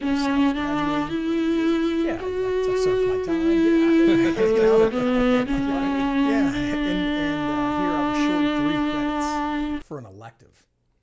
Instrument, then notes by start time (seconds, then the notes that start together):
viola
0.00 C#4
0.55 D4
1.09 E4
2.19 F#4
3.27 E4
4.36 A3
4.91 B3
5.46 C#4
6.52 D4